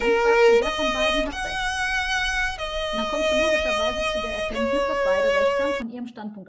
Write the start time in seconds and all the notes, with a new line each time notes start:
0.00 A#4
0.62 D#5
1.32 F#5
2.57 D#5
4.53 C#5